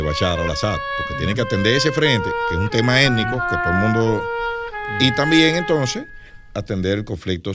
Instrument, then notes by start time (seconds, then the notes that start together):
oboe
0.00 C#5
0.34 C5
0.51 C#5
1.36 C5
2.03 A#4
2.70 G#4
3.02 F#4
3.36 F4
4.04 A#4
4.72 G#4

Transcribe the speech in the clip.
Bashar al-Assad, porque tiene que atender ese frente, que es un tema étnico, que todo el mundo... Y también entonces atender el conflicto